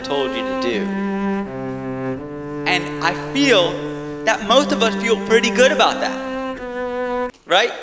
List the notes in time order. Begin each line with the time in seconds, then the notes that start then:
0.00 C4
0.73 G3
1.46 C3
2.17 D3
4.41 G3
5.83 C4
6.58 B3